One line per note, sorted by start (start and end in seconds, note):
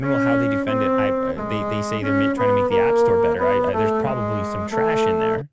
0.01 0.66 C#4
0.66 1.33 C4
1.37 2.01 G#3
2.01 2.35 C#4
2.37 2.69 B3
2.69 3.37 A#3
3.38 3.71 B3
3.72 4.04 A3
4.04 4.70 G#3
4.70 5.37 A3